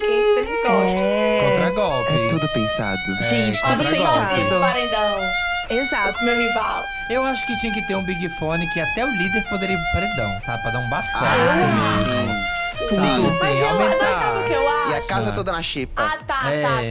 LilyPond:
\new Staff \with { instrumentName = "violin" } { \time 4/4 \tempo 4 = 127 gis'4 ais'4 b'2 | cis''4 dis''4 fis''4. e''8 | dis''4 cis''4 dis''4 f''4 | fis''4 f''4 g''2~ |
g''2 gis''4 g''4 | f''2 g''2~ | g''4 dis''4 f''4 dis''4 | cis''4 c''4 ais'2 | }